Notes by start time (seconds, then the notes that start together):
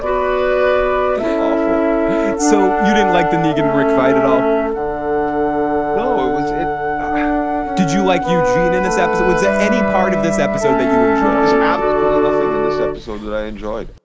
0.00 B3 F#4 B4 D5
1.17 C#4 E4 A4 E5
2.36 D4 F#5
3.51 A3 C#4 E5
4.73 D3 D4 F#5
7.09 D4
7.65 C#4
8.22 B3 B4
8.83 A3
9.42 G3 E5
10.60 A3 C#4 A4
11.20 D5
11.78 D3 F#4